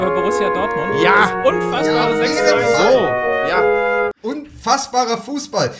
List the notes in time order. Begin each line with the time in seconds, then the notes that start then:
0.00 C#4 F4 G#4 C#5
0.28 B3
0.58 A#3 A#4
0.87 G#3
1.17 F#3 F#4
1.47 F3 G#4
1.74 D#3 A#4 D#5 F#5
2.07 D#4
2.34 G#3 B4 F5
2.62 A#3 A#4 D5
2.79 G#4
2.91 B3 F#4 D#5
3.21 A#3 C#5
3.52 G#3 G#4 B4 F5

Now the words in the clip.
über Borussia Dortmund. Ja. Und das unfassbare Ja, auf 6 jeden zu 1. Fall. So, ja. Unfassbarer Fußball.